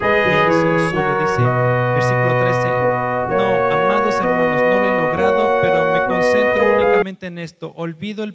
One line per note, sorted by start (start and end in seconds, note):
0.00 0.24 G#3
0.00 0.92 G#4
0.00 0.93 B4
0.00 0.49 D#5
0.24 0.46 F#3
0.46 0.90 E3
0.46 1.43 C#5
0.90 1.36 F#3
0.90 6.57 F#4
0.90 1.40 A#4
1.36 2.77 B2
1.36 3.29 B4
1.44 3.29 D#5
2.81 3.28 B3
3.29 4.21 A#3
3.29 4.22 C#5
4.21 5.15 B3
4.21 5.15 B4
4.21 5.16 D#5
5.15 6.06 A#3
5.15 6.09 C#5
5.15 6.09 F#5
6.06 6.53 B3
6.06 7.02 B4
6.06 6.80 D#5
6.56 6.80 A#3
6.56 7.02 G#4
6.80 7.02 G#3
6.80 7.02 F5